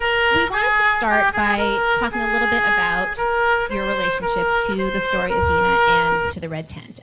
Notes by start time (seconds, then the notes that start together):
0.00 A#4
0.52 G#4
1.09 G4
1.32 G#4
1.57 A#4
2.11 G#4
3.17 A#4
3.69 C5
4.21 A#4
4.78 C5
5.29 A#4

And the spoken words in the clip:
we wanted to start by talking a little bit about your relationship to the story of Dina and to the Red Tent.